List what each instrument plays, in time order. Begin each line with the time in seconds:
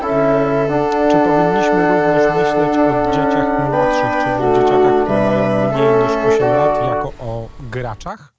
0.00 bassoon C#4, trombone E4, viola A4, flute E5
0.68 trombone D4, bassoon D4, flute F#5
2.02 bassoon D3
2.70 bassoon D4
3.03 bassoon C#4
3.69 bassoon B3, viola B4, flute G5
4.38 bassoon A3, viola F#4, flute F#5
5.05 bassoon G3, viola B4, flute E5
5.71 bassoon A3, trombone C#4, viola A4
6.38 bassoon D3, trombone F#4, flute D5